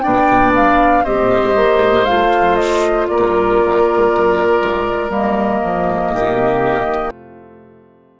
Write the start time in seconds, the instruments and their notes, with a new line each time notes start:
0.00 bassoon B3, clarinet D4, oboe D5, flute G5
0.54 flute F5
1.03 bassoon C4, clarinet G4, oboe C5, flute D#5
1.55 bassoon A#3
2.04 bassoon A3, clarinet F4, flute F5
2.55 flute D#5
3.07 bassoon A#3, oboe A#4, flute D5
4.60 bassoon G#3
5.09 bassoon G3, clarinet A#3, flute D#5
5.63 bassoon F3
6.13 bassoon D#3, oboe G4